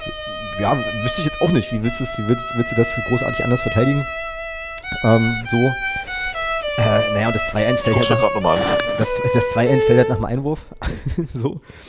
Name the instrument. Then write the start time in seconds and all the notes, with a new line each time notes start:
violin
0.00 D#5
1.84 E5
4.82 F#5
5.44 G5
6.07 F#5
6.34 E5
6.62 D5
7.23 E5
7.56 D5
7.81 C#5
8.41 D5
9.03 B4
9.64 A4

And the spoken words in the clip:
ja, wüsste ich jetzt auch nicht. Wie willst, du, wie willst, willst du das großartig anders verteidigen? Ähm, so. Äh, naja, und das 2-1 fällt halt nach. Das, das 2-1 fällt halt nach dem Einwurf. so.